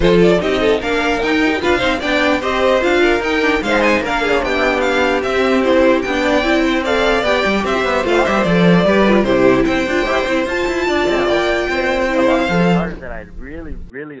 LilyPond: <<
  \new Staff \with { instrumentName = "violin" } { \time 4/4 \tempo 4 = 149 c''8 d''8 dis''4 f''4 g''4 | f''4 g''4 dis''4 f''4 | g''4 f''8 gis''8 f''4 g''4 | f''4 e''4 c''4 g''4~ |
g''4 f''4 g''4 e''4 | f''8 e''8 d''2 c''4 | g''2 a''2 | g''2~ g''8 f''4. | }
  \new Staff \with { instrumentName = "violin" } { \time 4/4 a'4 g'8 a'8 ais'2 | b'8 c''8 d''4 c''4. ais'8~ | ais'4 c''4 ais'8 gis'8 g'4~ | g'2.~ g'8 d''8~ |
d''8 c''8 d''2 c''4~ | c''2 b'4 g'4 | c''2. d''4~ | d''4 c''2. | }
  \new Staff \with { instrumentName = "viola" } { \time 4/4 f'4 dis'4 d'4 dis'4 | f'8 dis'8 d'4 g'4 f'4 | dis'8 d'8 dis'4 d'2~ | d'4 c'4 e'4 d'4 |
e'4 a'4 g'2 | f'8 g'8 a'4 g'8 f'8 e'4~ | e'8 f'8 g'8 e'8 f'2~ | f'2 e'4 a'4 | }
  \new Staff \with { instrumentName = "cello" } { \time 4/4 f4 c'4 ais4 dis'4 | d'8 c'8 b4 c'4 d'4 | dis'4 gis4 ais4 b4~ | b4 c'2 b4 |
c'2 b8 g8 c'8 b8 | a8 g8 f4 g4 c4 | c'8 d'8 e'8 c'8 f'8 e'8 d'8 c'8 | ais4 c'2 f4 | }
>>